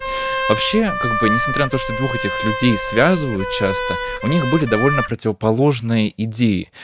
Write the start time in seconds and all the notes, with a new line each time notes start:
0.00 C5
0.86 D5
1.70 C5
3.38 B4
4.20 C5
4.66 D5